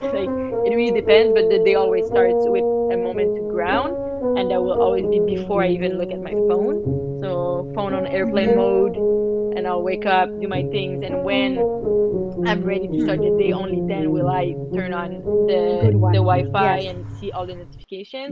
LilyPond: \new Staff \with { instrumentName = "tuba" } { \time 4/4 \tempo 4 = 114 cis'8 c'8 ais4 a2 | ais2 gis4 cis'4 | b4 ais8 gis8 fis8 f8 fis4 | gis4 cis2 cis'4 |
ais4 gis2. | cis4 cis'8 c'8 ais8 gis8 fis8 f8 | fis8 dis8 gis8 fis8 f8 dis8 cis4 | fis4 gis4 gis,4 cis4 | }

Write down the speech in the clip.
like it really depends, but the day always starts with a moment to ground, and that will always be before I even look at my phone. So phone on airplane mm-hmm. mode, and I'll wake up, do my things, and when I'm ready to start hmm. the day, only then will I turn on the the Wi-Fi yes. and see all the notifications.